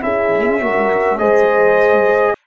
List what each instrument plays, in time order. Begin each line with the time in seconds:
0.00 tuba C#4, trombone E4, horn G#4, trumpet E5
0.59 trombone F#4, horn A#4
1.18 tuba G#3, trombone G#4, horn C5, trumpet D#5